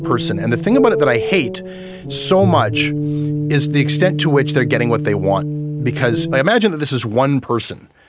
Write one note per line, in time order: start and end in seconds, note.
0.00 0.67 E3
0.72 1.38 A3
1.38 2.03 F#3
2.03 2.37 C#3
2.40 2.68 A2
2.68 6.06 D3
6.08 6.40 E3